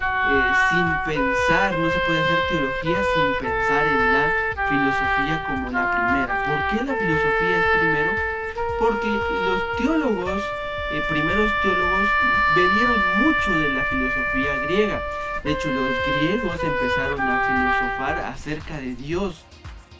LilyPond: \new Staff \with { instrumentName = "oboe" } { \time 4/4 \tempo 4 = 105 fis'2 b'4 c''4~ | c''4 b'4 a'2 | g'2 f'4 g'4 | a'2. ais'4~ |
ais'2 d''2~ | d''1~ | d''2. c''4~ | c''4 b'4 g'2 | }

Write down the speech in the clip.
eh, sin pensar, no se puede hacer teología sin pensar en la filosofía como la primera. ¿Por qué la filosofía es primero? Porque los teólogos eh, primeros teólogos bebieron mucho de la filosofía griega. De hecho, los griegos empezaron a filosofar acerca de Dios.